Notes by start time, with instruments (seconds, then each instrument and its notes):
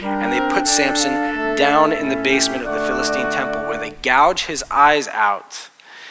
0.00 bassoon G3, clarinet D4, oboe A#4, flute G5
0.32 bassoon C4
0.64 bassoon D4, oboe A4
0.99 flute F5
1.33 bassoon A3, flute E5
1.95 bassoon A2, clarinet C#4
2.29 oboe G4
2.62 bassoon D3, clarinet A3, oboe F#4, flute D5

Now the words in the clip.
And they put Samson down in the basement of the Philistine temple where they gouge his eyes out